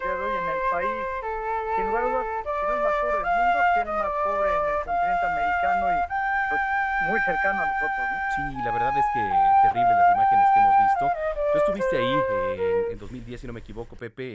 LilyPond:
\new Staff \with { instrumentName = "flute" } { \time 4/4 \tempo 4 = 148 c''2. a'4~ | a'2 d''2 | f''4. dis''8 d''2 | f''2. g''4~ |
g''1~ | g''4 gis''2 g''4 | f''4 g''2 f''8 dis''8 | d''4 c''2 ais'4 | }